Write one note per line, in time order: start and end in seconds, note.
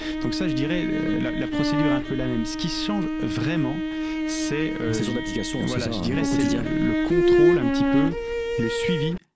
0.00 1.52 D#4
1.52 2.02 D4
2.03 6.10 D#4
6.10 6.61 C#4
6.64 7.10 D#4
7.10 7.59 F4
7.59 8.10 C#4
8.11 9.12 A#4